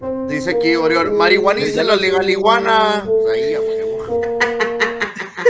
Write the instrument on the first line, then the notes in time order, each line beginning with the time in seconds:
tuba
0.01 C4
0.50 A#3
1.04 G#3
2.06 G3
3.05 A3
4.07 A#3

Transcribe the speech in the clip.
Dice aquí Orión, y la lo- legaliguana. Pues Ahí, a huevo.